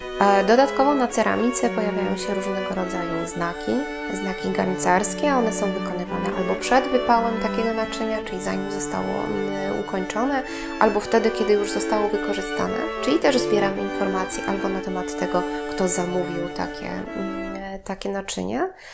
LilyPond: <<
  \new Staff \with { instrumentName = "violin" } { \time 4/4 \tempo 4 = 109 dis''4 e''4 cis''2 | d''4 e''4 fis''2~ | fis''4 d''2 b'8 cis''8 | d''4 e''2 fis''4~ |
fis''2. a''4 | g''2 fis''4 e''4 | d''4 g''2 fis''4~ | fis''2. e''4 | }
  \new Staff \with { instrumentName = "violin" } { \time 4/4 b'2 cis''4 ais'4 | b'4 a'2.~ | a'2. g'4 | fis'4 b'4 a'2~ |
a'1 | d''4 a'4. d''8 cis''4 | a'4 g'4 a'2~ | a'1 | }
  \new Staff \with { instrumentName = "viola" } { \time 4/4 fis'4 gis'4 fis'2~ | fis'4 e'4 d'2~ | d'1~ | d'2 cis'4 d'4~ |
d'2. e'4 | fis'4 e'4 d'8 a'4 g'8 | f'4 d'4 e'4 d'4~ | d'2. e'4 | }
  \new Staff \with { instrumentName = "cello" } { \time 4/4 b4 gis4 ais4 fis4 | b4 cis'4 d'2 | d4 fis2 g8 a8 | b8 a8 g4 a4 d4~ |
d2 d'4 cis'4 | b4 cis'4 d'4 a4 | d4 b4 cis'4 d'4~ | d'4 d4 d'4 cis'4 | }
>>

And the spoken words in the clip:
E, Dodatkowo na ceramice pojawiają się różnego rodzaju znaki, znaki garncarskie. One są wykonywane albo przed wypałem takiego naczynia, czyli zanim zostało ukończone, albo wtedy, kiedy już zostało wykorzystane. Czyli też zbieramy informacje albo na temat tego, kto zamówił takie, mm, takie naczynie,